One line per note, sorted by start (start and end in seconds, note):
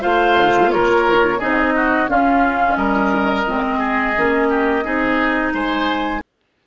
0.00 0.72 A3
0.00 1.38 F4
0.00 0.70 C5
0.00 0.71 F5
0.71 1.41 A#3
0.71 1.38 A#4
0.71 1.39 C#5
1.38 2.08 C4
1.38 2.08 D#4
1.38 1.73 G#4
1.38 2.08 D#5
1.75 2.10 F#4
2.08 3.46 C#4
2.08 2.76 C#4
2.08 2.77 F4
2.08 2.76 F5
2.76 3.45 G3
2.76 3.78 A#4
2.76 5.52 D#5
3.46 4.16 G#3
3.46 4.15 C4
3.78 4.47 G#4
4.16 4.85 A#3
4.16 4.83 C#4
4.49 4.84 G4
4.83 5.53 C4
4.83 6.21 D#4
4.83 5.53 G#4
5.53 6.21 G#3
5.53 6.21 C5
5.53 6.21 G#5